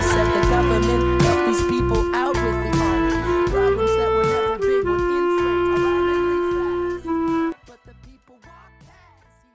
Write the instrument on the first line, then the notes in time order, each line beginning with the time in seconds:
clarinet
0.00 F4
2.67 E4
3.23 F4
3.51 G4
3.76 A4
4.58 G4
4.83 F4
7.04 E4